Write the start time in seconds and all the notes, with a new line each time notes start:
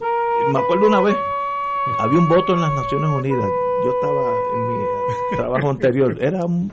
0.00 A#4
0.54 B4
1.06 C#5
3.28 B4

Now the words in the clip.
Me acuerdo una vez, había un voto en las Naciones Unidas. Yo estaba en mi eh, trabajo anterior, era